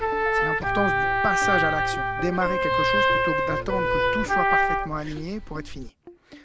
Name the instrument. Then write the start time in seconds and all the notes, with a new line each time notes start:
oboe
0.00 A4
0.62 G4
2.40 C5
3.68 B4
4.28 G4